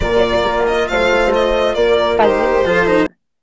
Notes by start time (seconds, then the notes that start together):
0.00 A#2 F4 A#4 D5
0.43 A#3
0.66 D#5
0.88 A3 C5 F5
1.34 D#5
1.74 A#3 A#4 D5
2.19 D#3 G4 C5
2.65 F3 F4 A4
2.85 D#4